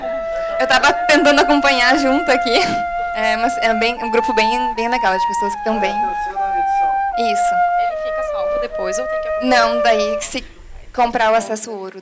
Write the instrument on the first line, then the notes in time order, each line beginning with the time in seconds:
flute
0.00 E5
0.79 F5
3.95 A5
4.75 A#5
5.53 G#5
6.34 G5
7.12 F5
7.90 D#5
8.28 D5
8.69 D#5
9.46 D5